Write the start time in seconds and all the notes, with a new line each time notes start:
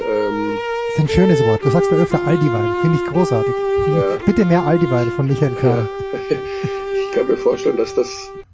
0.00 A#4
1.07 A4
1.60 G4
2.10 F4
3.14 G4
4.21 F4
5.29 G4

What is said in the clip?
Ähm, das ist ein schönes Wort. Du sagst ja öfter Aldiweil. Finde ich großartig. Ja. Bitte mehr Aldiweil von Michael Kahn. Ja. Ich kann mir vorstellen, dass das,